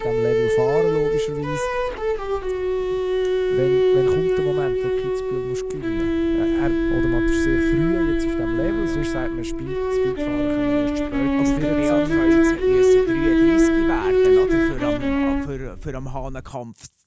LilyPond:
\new Staff \with { instrumentName = "viola" } { \time 4/4 \tempo 4 = 124 a'2. b'4 | a'8 g'8 fis'2.~ | fis'1 | e'1~ |
e'1 | fis'4 d'2 cis'4 | d'4 e'4 fis'4 e'4~ | e'4 fis'4 e'8 d'8 cis'4 | }